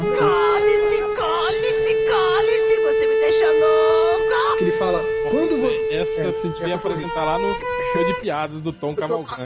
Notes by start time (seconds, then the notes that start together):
0.00 G#4
1.18 A4
7.02 A#4
7.61 B4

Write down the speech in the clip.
Cale-se, cale-se, cale-se, você me deixa louca! Que ele fala, quando você. Essa É, se devia apresentar lá no show de piadas do Tom Eu tô, Cavalcante.